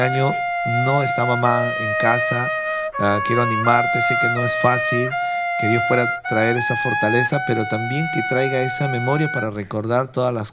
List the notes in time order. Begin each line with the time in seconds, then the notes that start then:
0.00 F5
1.44 D#5
2.93 C#5
3.64 F5
4.36 D#5
5.10 F5
6.24 F#5
6.56 G#5
7.31 F#5